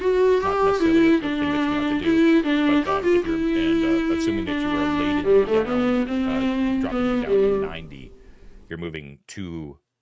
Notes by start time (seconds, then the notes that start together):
0.00 F#4
0.41 G4
0.80 E4
1.21 D4
2.04 E4
2.43 D4
2.85 G4
3.03 F4
3.25 E4
4.46 D4
5.24 G3
5.47 A3
5.65 B3
6.06 C4
6.91 B3
7.26 G3